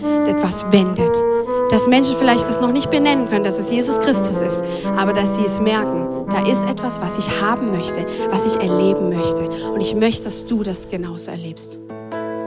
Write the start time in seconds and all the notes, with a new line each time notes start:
0.00 D4
0.50 G#3
0.96 A#3
1.44 B3
1.91 E3
3.86 A3
4.11 G3
4.31 F3
4.83 G3
5.75 C3
6.26 G3
6.75 G#3
8.17 A3
8.66 D3
9.12 E3
9.59 A2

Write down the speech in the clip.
etwas wendet, dass Menschen vielleicht das noch nicht benennen können, dass es Jesus Christus ist, aber dass sie es merken, da ist etwas, was ich haben möchte, was ich erleben möchte. Und ich möchte, dass du das genauso erlebst.